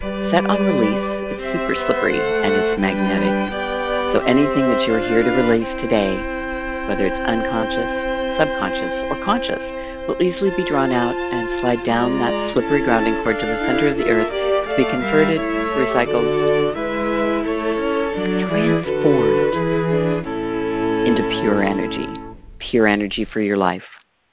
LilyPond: <<
  \new Staff \with { instrumentName = "violin" } { \time 4/4 \tempo 4 = 86 d''2 e''4 fis''4 | g''2 e''4 f''4 | g''1~ | g''2. a''4~ |
a''4 ais''4 a''4 f''4 | e''8 d''8 f''4 e''4 d''4 | e''4 cis''4 d''4 b'4~ | b'4 a'2. | }
  \new Staff \with { instrumentName = "violin" } { \time 4/4 b'2 c''2 | b'4 d''4 c''4. b'8 | c''1~ | c''1~ |
c''4 d''4 a'2~ | a'8 d''4 e''8 cis''4 a'4 | b'4 a'4. gis'8 a'4 | gis'4 e'2. | }
  \new Staff \with { instrumentName = "viola" } { \time 4/4 g'2. a'4 | d'4 g'2 f'4 | e'1~ | e'2. f'4~ |
f'2 e'4 d'8 e'8 | f'8 g'8 a'8 ais'8 e'8 a'16 g'16 fis'4 | e'2 d'8 e'8 fis'4 | e'8 d'8 cis'2. | }
  \new Staff \with { instrumentName = "cello" } { \time 4/4 g2 c'8 b8 a4 | g4 b4 c'4 d'4 | c'1~ | c'2. f'4~ |
f'4 gis4 cis'4 d'4 | ais4 a8 g8 a4 d4 | gis4 a8 cis'8 fis8 e8 d4 | e4 a,2. | }
>>